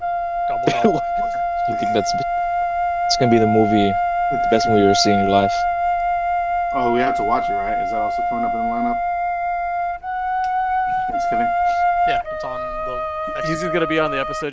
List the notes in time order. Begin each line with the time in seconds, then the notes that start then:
0.00 F5
10.00 F#5
11.11 F5
12.23 D#5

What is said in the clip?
Gobble gobble. You think that's it's gonna be the movie, the best movie you've ever seen in your life? Oh, we have to watch it, right? Is that also coming up in the lineup? Thanksgiving. Yeah, it's on the. He's just gonna be on the episode.